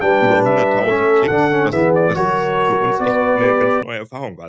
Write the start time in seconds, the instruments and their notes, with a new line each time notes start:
0.00 tuba G3, trombone D4, horn B4, trumpet G5
0.44 trumpet E5
0.84 tuba A3, trombone C#4, horn A4
1.26 tuba D3, trombone D4, trumpet F#5
1.51 trombone C#4
1.70 tuba E3, trombone B3, horn G#4, trumpet E5
1.95 trumpet D5
2.14 tuba F#3, trombone F#4, horn A#4, trumpet C#5
2.98 tuba B3, horn B4, trumpet D5
3.41 trombone G4